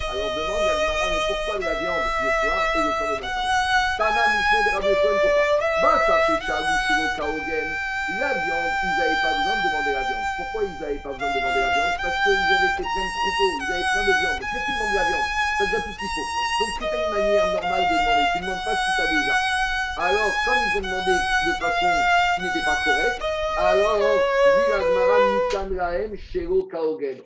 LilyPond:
\new Staff \with { instrumentName = "violin" } { \time 4/4 \tempo 4 = 75 dis''2 e''2 | fis''4 gis''4 d''4 e''4 | fis''4 g''2.~ | g''2 f''4 g''4 |
ais''4 fis''4 gis''2 | ais''4 dis''4 f''4 fis''4~ | fis''4 gis''4 fis''4 f''4 | fis''4 dis''4 cis''4 b'4 | }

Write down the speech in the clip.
Alors, demande la Gmara, mais pourquoi de la viande le soir et le pain le matin? Tana Mishme de Rabbi Yoshua en Kocha. Shiro Kaogen. La viande, ils n'avaient pas besoin de demander la viande. Pourquoi ils n'avaient pas besoin de demander la viande? Parce qu'ils avaient été plein de troupeaux, ils avaient plein de viande. Donc, qu'est-ce que tu demandes de la viande? Tu as déjà tout ce qu'il faut. Donc, ce n'est pas une manière normale de demander. Tu ne demandes pas si tu as déjà. Alors, comme ils ont demandé de façon qui n'était pas correcte, alors, Lahem Shelo Kaogen.